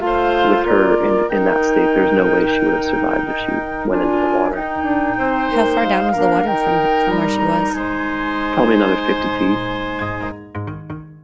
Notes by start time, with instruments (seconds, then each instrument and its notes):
0.00 bassoon A3, clarinet F4, oboe C5, flute F5
0.63 bassoon A#3, oboe A#4, flute D5
1.28 bassoon D#3, clarinet D#4, flute G5
3.25 bassoon D#4
3.89 bassoon D4, clarinet F4, flute G#5
4.49 clarinet D#4, bassoon D#4, flute G5
4.83 bassoon D4
5.17 bassoon C4, oboe C5
5.50 bassoon A#3
5.82 bassoon G#3, flute F5
6.12 bassoon A#3, clarinet D4, oboe A#4
6.45 bassoon D#3, clarinet D#4, flute G5
7.08 bassoon G3, flute A#5
7.73 bassoon G#3, oboe C5, flute G#5